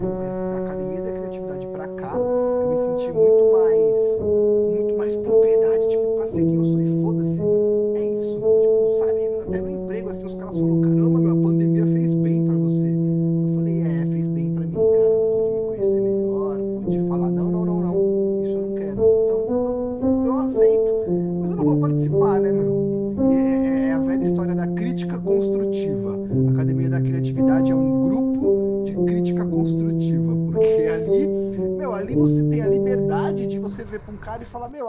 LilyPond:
\new Staff \with { instrumentName = "tuba" } { \time 4/4 \tempo 4 = 57 fis2 b4 a4 | gis4 a4 e4 gis4 | a4 fis4 e2~ | e2 a4 g4 |
f4 g4 a8 b8 c'8 a8 | f8 d8 g4 c'4 f4 | g4 c4 c'4 g8 f8 | e4 a8 g8 fis8 d8 g4 | }